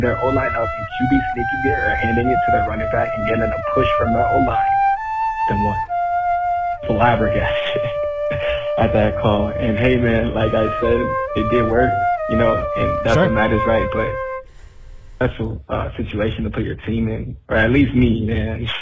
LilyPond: \new Staff \with { instrumentName = "flute" } { \time 4/4 \tempo 4 = 133 e''2 fis''4 g''4~ | g''4 f''4 e''2 | d''4 f''4 g''4 a''4~ | a''4 f''2 d''4~ |
d''1~ | d''2. dis''4 | c''4 d''4 f''4 dis''4 | d''4 c''2. | }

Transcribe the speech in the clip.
their O line up and QB sneaking it or handing it to their running back and getting a push from their O line, then what? Flabbergasted at that call. And hey, man, like I said, it did work, you know, and that's sure. what matters, right? But special uh, situation to put your team in, or at least me, man.